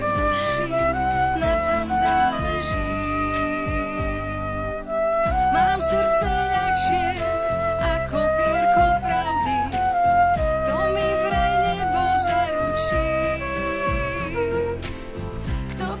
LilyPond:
\new Staff \with { instrumentName = "flute" } { \time 4/4 \tempo 4 = 130 d''4. e''8 fis''4 e''4 | fis''4 dis''2.~ | dis''2~ dis''8 e''4 fis''8~ | fis''8 e''4 fis''2 e''8~ |
e''4. dis''4 f''4 fis''8 | ais''8 gis''8 fis''8 f''4 dis''4.~ | dis''8 f''4 fis''4 f''8 dis''4~ | dis''4 cis''2 ais'4 | }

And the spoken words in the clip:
v duši, na tom záleží. Mám srdce ľahšie, ako pierko pravdy. To mi vraj nebo zaručí. Kto